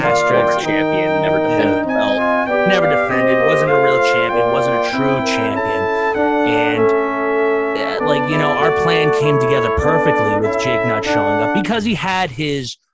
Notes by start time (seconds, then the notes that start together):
0.00 A#3 F4 D5 F5
0.32 G5
0.63 D#3 D#4 A#4
1.26 D#4
1.55 D4
1.85 C4 D#5 G#5
2.17 F4
2.46 B3 G4 D5 G5
2.81 F5
3.08 C4 C5 D#5
3.39 A#3
3.67 A3 F4 F5
4.28 A#3 D5 G5
4.92 C4 E4 C5
5.22 A#4
5.53 C#4 A4 A5
6.14 D4 F#5
6.73 A3 C#4 E5
7.99 B3 D4 D5
8.29 E4 G#4
8.57 A3 F#4 A4
9.20 E4 C#5
9.78 B3 D4 D5
10.42 C#4 E4 E5
11.04 D4 F#5